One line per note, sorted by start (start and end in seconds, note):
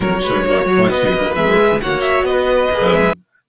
0.00 0.21 F#3
0.00 1.35 F#4
0.00 0.22 A#4
0.00 0.89 C#5
0.22 0.45 G#3
0.22 0.45 B4
0.45 0.65 A#3
0.45 0.90 C#5
0.65 0.88 F#3
0.88 1.11 B3
0.88 1.80 B4
0.88 1.34 D#5
1.14 1.36 A#3
1.35 1.81 G#3
1.35 1.80 G#4
1.35 1.80 E5
1.80 2.23 A#3
1.80 2.72 F#4
1.80 2.27 C#5
1.80 2.01 F#5
2.01 2.23 E5
2.23 2.68 B3
2.23 3.13 B4
2.23 2.92 D#5
2.71 2.91 A#3
2.71 3.13 G#4
2.91 3.13 G#3
2.91 3.13 E5